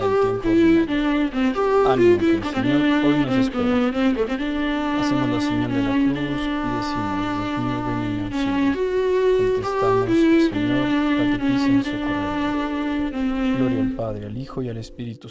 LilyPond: \new Staff \with { instrumentName = "viola" } { \time 4/4 \tempo 4 = 137 g'4 e'4 d'4 c'8 g'8~ | g'8 f'8 e'8 d'16 c'16 d'4. c'8 | b4 c'8 a16 c'16 d'2~ | d'4 cis'4 d'2~ |
d'2. cis'4 | fis'2 g'4 e'4 | d'2 cis'4 d'4~ | d'2 c'2 | }